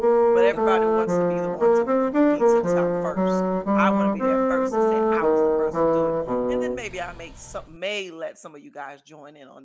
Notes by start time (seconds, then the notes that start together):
0.00 A#3
0.55 A3
1.06 F3
1.59 A#3
1.85 C4
2.13 D4
2.38 A#3
2.62 F3
3.15 F#3
3.64 G3
4.18 C4
4.70 A3
5.20 D#3
5.72 E3
6.25 B2